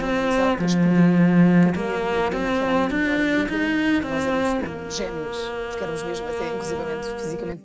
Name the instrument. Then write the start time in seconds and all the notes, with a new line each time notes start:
cello
0.00 C4
0.58 F3
1.75 A#3
2.32 C4
2.90 D4
3.48 D#4
4.03 C4
4.65 A#3